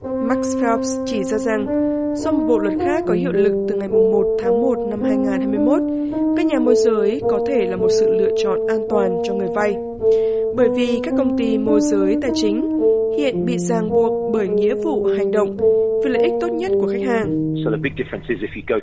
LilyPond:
\new Staff \with { instrumentName = "tuba" } { \time 4/4 \tempo 4 = 108 c'2. d'4 | dis'4 f'8 f8 g4 a4 | ais4 c'4 d'4 dis'4 | a4 ais4 a2 |
ais2 a4 b4 | c'4 d'4 dis'4 a4 | f4 ais4 gis4 g4 | a4 ais4 g4 dis4 | }